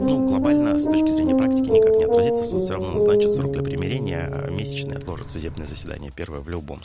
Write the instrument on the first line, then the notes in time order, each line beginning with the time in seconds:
tuba
0.00 C4
0.41 D4
0.85 D#4
1.26 C4
1.68 A3
2.08 A#3
2.51 F#3
2.93 G#3
3.34 C#3